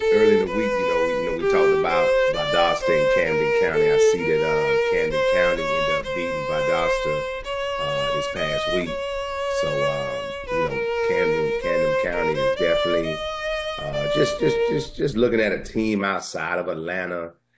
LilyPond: \new Staff \with { instrumentName = "violin" } { \time 4/4 \tempo 4 = 129 a'4 b'2 g'4 | c''4 d''4 c''4 ais'4 | a'4 ais'2 c''4 | cis''4 c''2. |
cis''2 dis''4 cis''4~ | cis''2~ cis''8 b'8 ais'4~ | ais'4 c''4 ais'8 c''8 d''4 | dis''2 d''4 ais'4 | }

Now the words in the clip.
early in the week, you know, we, you know, we talked about Valdosta and Camden County. I see that uh, Camden County ended up beating Valdosta uh, this past week. So, um, you know, Camden Camden County is definitely uh, just just just just looking at a team outside of Atlanta